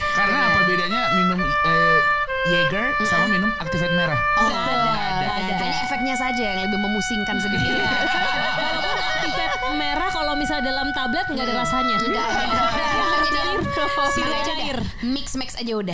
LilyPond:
\new Staff \with { instrumentName = "oboe" } { \time 4/4 \tempo 4 = 132 d''2 e''4 d''4~ | d''4 c''4 d''2 | c''4 d''4 e''4 fis''4~ | fis''1~ |
fis''1~ | fis''1~ | fis''4 e''2 fis''8 e''8 | d''2 cis''2 | }